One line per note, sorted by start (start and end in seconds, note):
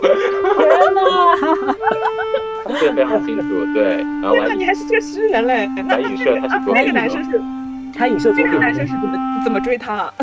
0.00 1.76 G4
1.77 2.65 A4
2.67 5.31 D4
5.31 7.95 C4
7.95 8.83 D4
8.84 9.73 C4